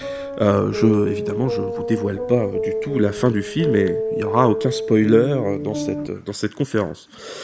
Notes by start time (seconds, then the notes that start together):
0.00 C#4
0.71 G#3
1.43 A#3
2.16 B3
2.52 A3
2.85 G#3
3.57 A3
5.02 D3
5.70 D4